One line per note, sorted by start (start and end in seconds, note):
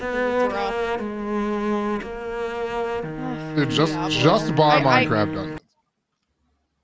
0.00 0.50 B3
0.50 0.98 A#3
0.98 2.00 G#3
2.02 3.03 A#3
3.03 5.57 D#3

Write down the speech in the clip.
because it's rough. Dude, just Diablo. just buy I- I- Minecraft Dungeons.